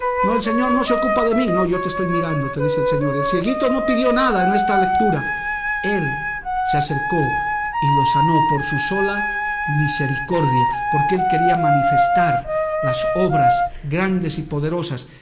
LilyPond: \new Staff \with { instrumentName = "flute" } { \time 4/4 \tempo 4 = 140 b'4 cis''4 dis''4 e''8 dis''8 | cis''2 b'4 cis''4 | dis''2 fis''2 | gis''2. fis''4 |
gis''2 ais''2 | gis''1 | ais''4 gis''4 fis''4 f''4~ | f''4 dis''2 f''4 | }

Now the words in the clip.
No, el Señor no se ocupa de mí. No, yo te estoy mirando, te dice el Señor. El cieguito no pidió nada en esta lectura. Él se acercó y lo sanó por su sola misericordia, porque Él quería manifestar las obras grandes y poderosas.